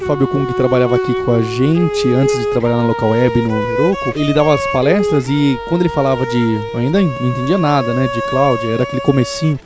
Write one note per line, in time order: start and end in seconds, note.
0.00 1.74 F#4
1.74 2.61 G#4
2.63 3.49 A#4
3.49 3.92 B4
3.92 4.14 C#5
4.16 4.37 D#5
4.37 4.80 C#5
4.80 5.24 G#4
5.26 6.94 A#4
6.94 9.55 C#5